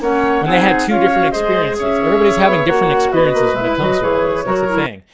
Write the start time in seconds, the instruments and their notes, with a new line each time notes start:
0.00 bassoon A#3, clarinet C#4, oboe C#5, flute F#5
0.44 bassoon C4, clarinet D#4, oboe G#4
0.87 bassoon C#4, clarinet F4, oboe C#5, flute F5
1.11 clarinet F#4
1.31 bassoon G#3, clarinet G#4, oboe C5, flute D#5
1.78 bassoon C#4, oboe C#5, flute E5
2.45 bassoon B3
2.67 bassoon A#3, clarinet F#4, flute F#5
3.11 bassoon B3, oboe B4, flute D#5
3.33 bassoon A#3
3.53 bassoon G#3, flute E5
3.59 clarinet E4
3.80 bassoon F#3, clarinet F#4, flute D#5
4.00 bassoon E3, clarinet G#4, flute C#5
4.45 bassoon F#3, clarinet F#4, oboe A#4
4.68 clarinet E4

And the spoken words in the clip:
When they had two different experiences. Everybody's having different experiences when it comes to all this. That's the thing.